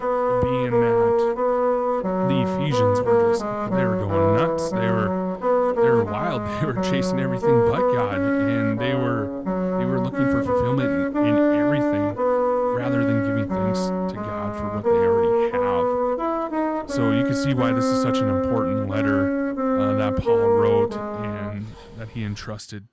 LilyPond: \new Staff \with { instrumentName = "bassoon" } { \time 4/4 \tempo 4 = 89 b4 ais4 b4 fis4 | b8 ais8 gis8 fis8 e4 fis4 | b8 ais8 gis4 fis4 ais8 b8 | cis'4 cis4 fis4 cis'8 b8 |
cis'8 d'4. b4 cis'4 | fis4 gis4 ais4 b4 | e'8 dis'8 cis'4 c'2 | cis'4 c'4 ais4 gis4 | }